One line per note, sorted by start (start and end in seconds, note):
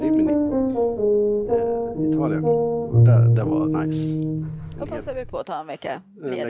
0.00 0.24 D#4
0.25 0.50 D4
0.50 0.74 C4
0.74 0.96 A#3
0.96 1.45 G#3
1.48 1.94 A#3
1.94 2.43 D#3
2.43 2.91 A#3
2.92 3.40 A#2
3.41 4.39 D#3